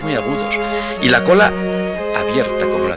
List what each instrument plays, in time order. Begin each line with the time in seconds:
0.00 cello G#3, viola G#4, violin C#5 F5
0.95 cello F#3, viola A#4, violin D#5
1.94 cello G#3, viola G#4, violin C5
2.46 viola F#4